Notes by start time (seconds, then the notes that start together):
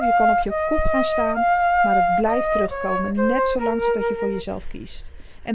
0.00 F5
0.48 D#5
1.35 F5
2.24 D#5
2.69 C#5
3.16 C5
3.58 A#4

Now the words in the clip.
je kan op je kop gaan staan, maar het blijft terugkomen, net zolang totdat je voor jezelf kiest. En